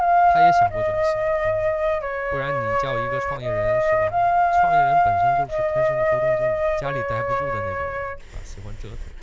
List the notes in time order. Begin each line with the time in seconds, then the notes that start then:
0.00 F5
0.69 D#5
2.01 C#5
3.41 D#5
4.10 F5
5.48 D#5
6.82 C#5